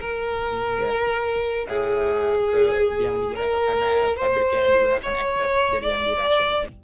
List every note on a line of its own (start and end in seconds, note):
0.00 1.67 A#4
1.69 3.35 G#4
3.35 4.16 A#4
4.16 4.99 C5
5.02 5.81 C#5
5.81 6.65 D5